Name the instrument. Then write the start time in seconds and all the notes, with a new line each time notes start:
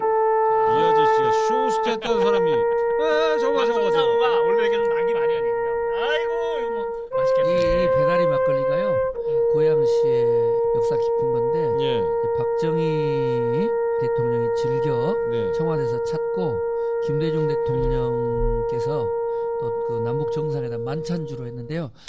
horn
0.00 A4
2.06 A#4
7.11 C5
9.14 A#4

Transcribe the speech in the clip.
자, 이 아저씨가 쇼스트 했다는 사람이 에 저거 저거 저거. 방송사고가 원래 이렇게 좀 나기 마련이에요. 아이고 이거 뭐 맛있겠네. 이, 이 배다리 막걸리가요. 네. 고양시의 역사 깊은 건데 예. 이제 박정희 대통령이 즐겨 네. 청와대에서 찾고 김대중 대통령께서 또 그 남북 정상회담 만찬주로 했는데요.